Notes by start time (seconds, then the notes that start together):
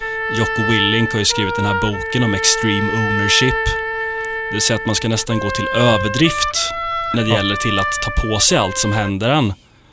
0.00 A4
1.29 A#4
1.91 A4
5.27 C5
6.23 D5
6.53 E5
7.17 D5
8.47 C5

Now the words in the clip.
Jocko Willink har ju skrivit den här boken om extreme ownership. Det vill säga att man ska nästan gå till överdrift när det Ja. gäller till att ta på sig allt som händer en.